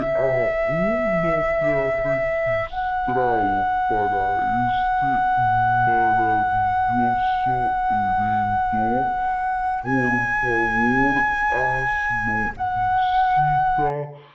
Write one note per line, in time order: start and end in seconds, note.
0.00 2.69 E5
2.69 9.83 F#5
9.83 12.52 G#5
12.57 13.90 F#5